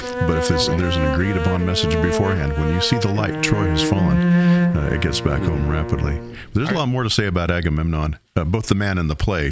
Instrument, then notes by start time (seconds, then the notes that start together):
cello
0.00 B3
0.80 C4
1.21 A#3
1.59 A3
2.36 A#3
3.17 D#3
3.95 F3
4.74 A#2